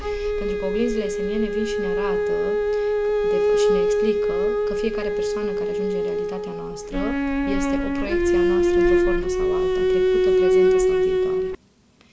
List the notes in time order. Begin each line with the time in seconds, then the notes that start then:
0.00 G#4
6.91 C#4
8.09 F4
9.22 F#4